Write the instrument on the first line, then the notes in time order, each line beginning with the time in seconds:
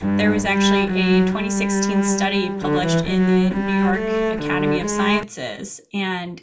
cello
0.02 G2
0.44 G3
0.88 F#3
1.32 G3
2.62 D3
2.82 E3
3.07 F#3
3.53 G3
3.94 A3
4.39 D3
4.81 G#3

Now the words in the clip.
There was actually a 2016 study published in the New York Academy of Sciences, and